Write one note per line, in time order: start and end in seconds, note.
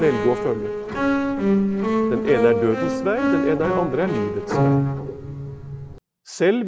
0.00 0.90 G#3
0.95 1.38 C#4
1.38 1.82 G3
1.82 2.27 A3
2.28 2.72 A#3
2.72 3.15 C4
3.15 3.60 C#4
3.61 4.06 F#3
4.06 4.51 G#3
4.53 4.98 C#3